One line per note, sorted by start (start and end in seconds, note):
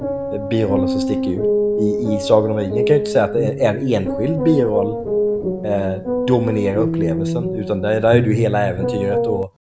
0.00 0.67 C#4
0.67 1.35 C4
1.36 2.04 G#3
2.04 2.69 C#4
2.69 3.36 G#3
3.36 4.03 C#3
4.05 4.37 C#4
4.37 4.71 B3
4.71 5.05 A#3
5.05 5.39 G#3
5.43 6.05 F#3
6.05 6.72 B3
6.74 7.39 E3
7.39 8.07 F#3
8.11 8.78 B2
8.81 9.10 B3
9.10 9.43 A#3